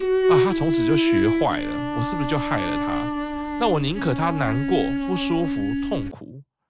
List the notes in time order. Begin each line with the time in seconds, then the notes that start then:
0.00 F#4
0.49 E4
1.48 D4
3.95 C#4